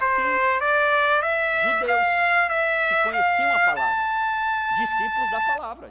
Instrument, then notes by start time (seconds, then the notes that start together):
trumpet
0.00 C5
0.60 D5
1.22 E5
1.87 F5
2.49 E5
3.12 F5
3.76 A5